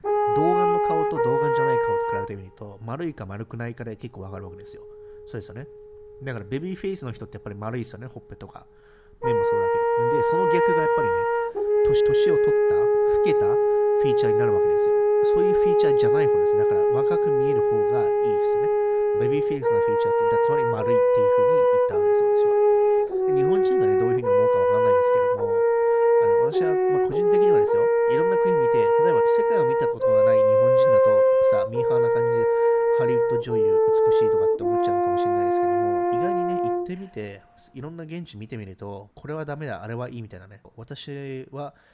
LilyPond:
\new Staff \with { instrumentName = "horn" } { \time 4/4 \tempo 4 = 52 gis'4 ais'4 gis'2~ | gis'1 | ais'2 gis'2~ | gis'1~ |
gis'4 ais'4 b'4 gis'4 | fis'4 b'4 ais'4 fis'8 gis'8 | ais'2 c''4. ais'8~ | ais'4 a'4 f'2 | }